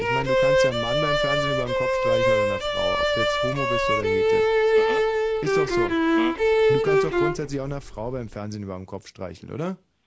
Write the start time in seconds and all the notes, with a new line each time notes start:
0.00 A#4
0.25 C5
0.71 D5
1.67 C5
2.60 D5
3.55 C#5
4.02 A4
5.44 G4
5.69 F4
5.89 E4
6.38 A4
6.84 G4
7.11 F4